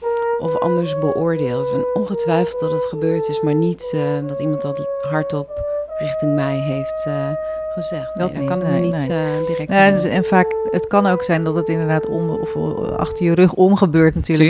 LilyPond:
\new Staff \with { instrumentName = "horn" } { \time 4/4 \tempo 4 = 143 ais'4 b'4 cis''4 b'4~ | b'4 ais'4 b'4 a'4~ | a'4 b'4 cis''2~ | cis''4 d''4 dis''2~ |
dis''1 | cis''4. b'4. d''4 | a'2 b'4 a'4~ | a'1 | }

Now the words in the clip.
Of anders beoordeeld. En ongetwijfeld dat het gebeurd is. Maar niet dat iemand dat hardop richting mij heeft gezegd. Nee, Dat kan ik nee, me niet nee. eh, direct Ja, aan- dus- en vaak, het kan ook zijn dat het inderdaad om, of eh, achter je rug om gebeurt natuurlijk.